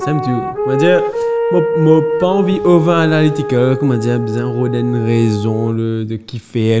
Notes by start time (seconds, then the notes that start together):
0.00 F#4
0.55 G#4
1.12 A#4
2.27 G#4